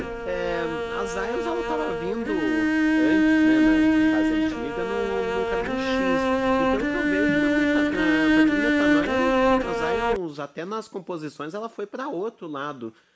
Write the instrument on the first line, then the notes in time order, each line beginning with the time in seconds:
cello
0.00 A#3
2.26 D#4
4.51 A#3
5.66 C4
6.80 D4
7.95 D#4
8.48 D4
9.06 C4
9.61 A#3